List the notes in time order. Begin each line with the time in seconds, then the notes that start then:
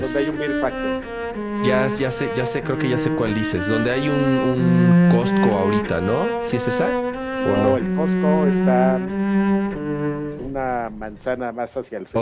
0.00 D#4
0.35 D4
0.70 C4
1.03 A#3
1.34 G#3
1.98 A#3
2.62 D#3
3.28 D#4
3.55 D4
3.92 C4
4.57 F3
5.21 G3
5.52 G#3
5.87 A#3
6.51 B3
7.14 C4
7.80 F#3
9.08 G3
9.74 D3